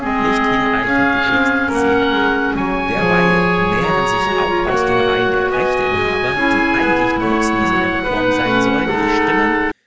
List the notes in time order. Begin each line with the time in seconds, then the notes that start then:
0.00 G#3 C4 G#4 D#5
0.85 C#4 F5
1.28 C4
1.67 A#3 A#4 F#5
2.12 G#3
2.56 F#3 C#5 G#5
2.97 F3 G#4
3.82 F#3 A#5
4.24 G#3 F#4
4.47 F4
4.66 A#3 F#4 F#5
5.49 B3 D#5 G#5
5.96 G#3
6.35 C#4 E4 G#4
6.80 B3
7.19 A3 C#5 F#5
7.64 F#3
8.03 B3 D#4 B4
8.45 A3 C#4
8.87 G#3 D#4 A4